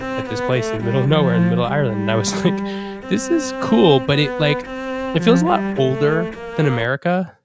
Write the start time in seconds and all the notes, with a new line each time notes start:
0.00 C4
0.25 B3
0.52 A3
0.80 G3
1.08 F3
1.66 G3
3.02 C4
4.09 B3
4.65 C4
5.18 F3
5.48 G3
5.77 A3
6.33 A#3